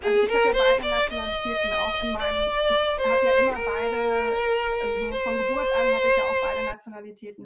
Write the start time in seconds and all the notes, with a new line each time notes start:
0.02 G#4
0.28 A#4
0.52 C5
0.82 D5
1.10 D#5
2.20 D5
2.97 C5
3.55 A#4
5.11 C5